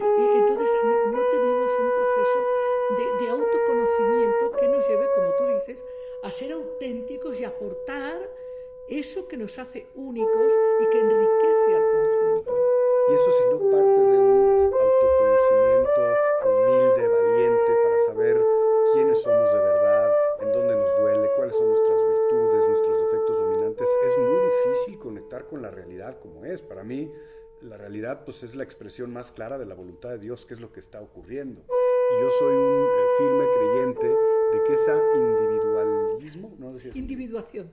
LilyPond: \new Staff \with { instrumentName = "horn" } { \time 4/4 \tempo 4 = 53 gis'8 ais'8 b'2 ais'4 | cis''4 b'2.~ | b'4 a'2 b'4 | g'4 c''4 d''8 c''8 ais'4 |
a'4 d''4 cis''4 a'4~ | a'4 b'4 a'2~ | a'1 | b'2 a'2 | }